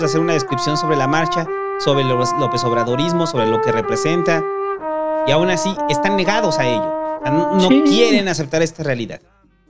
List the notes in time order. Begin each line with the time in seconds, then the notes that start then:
0.00 G4
0.48 F4
1.45 G4
1.92 F4
2.88 E4
3.36 A4
3.83 G4
4.79 D#4
5.75 D4
6.24 D#4
7.20 D4
7.68 G4